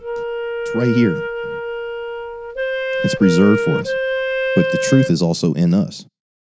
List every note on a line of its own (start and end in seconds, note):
0.00 2.55 A#4
2.55 3.19 C5
3.19 3.83 A#4
3.84 5.10 C5